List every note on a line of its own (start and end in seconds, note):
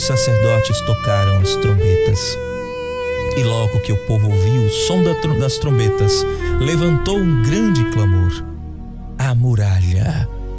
0.00 0.69 C5
0.69 1.40 D5
1.41 1.77 G4
1.77 2.13 A4
2.13 4.27 B4
4.30 5.68 A4
5.68 6.39 G4
6.39 7.10 F4
7.14 8.56 E4